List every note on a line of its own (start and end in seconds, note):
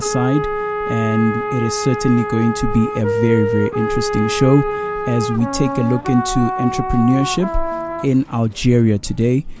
0.00 3.03 G#4
3.03 3.70 A#4
3.71 5.39 G#4
5.39 6.04 C#4
6.04 7.39 F#4
7.41 8.08 E4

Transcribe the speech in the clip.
side, and it is certainly going to be a very, very interesting show as we take a look into entrepreneurship in Algeria today.